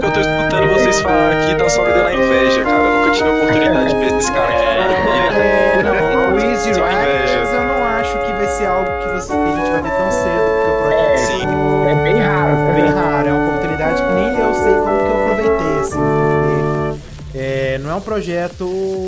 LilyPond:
<<
  \new Staff \with { instrumentName = "trumpet" } { \time 4/4 \tempo 4 = 113 g''4 dis''4 g''4 f''4 | dis''4 f''4 fis''4 gis''4~ | gis''4 ais''4 gis''4 fis''4 | f''1~ |
f''4. fis''8 gis''8 a''4.~ | a''4. fis''2~ fis''8~ | fis''8 e''8 fis''2. | e''2 d''2 | }
  \new Staff \with { instrumentName = "horn" } { \time 4/4 ais'2 dis''4 d''4 | c''4 ais'2 gis'4 | cis''2 c''4 cis''4~ | cis''1~ |
cis''4. a'8 b'8 cis''4.~ | cis''4. a'2~ a'8~ | a'2 cis''4 fis'4 | b'4 a'8 g'8 fis'2 | }
  \new Staff \with { instrumentName = "trombone" } { \time 4/4 dis'2 ais'4. gis'8 | g'4 f'4 dis'2 | f'4 fis'8 f'8 dis'4 ais'4 | gis'1~ |
gis'4. fis'4 e'4.~ | e'4. d'2~ d'8~ | d'2 cis'4 d'4~ | d'4 cis'4 a2 | }
  \new Staff \with { instrumentName = "tuba" } { \time 4/4 dis4 g4 dis4 ais4 | c'4 d'4 dis'4 c'4 | cis'4 fis4 gis4 ais8 c'8 | cis'1~ |
cis'4. d'4 cis'8 b8 a8~ | a4. d2~ d8 | d'4. cis'8 b8 ais8 b8 a8 | g4 a4 d2 | }
>>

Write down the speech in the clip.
que eu tô escutando vocês falar aqui, tá só me dando a inveja, cara. Eu nunca tive a oportunidade de ver esses caras aqui em Brasília. É, não, o Easy só Riders inveja. eu não acho que vai ser algo que, você, que a gente vai ver tão cedo, porque o projeto sim. É bem raro. é bem raro, é uma oportunidade que nem eu sei como que eu aproveitei, assim, porque é, não é um projeto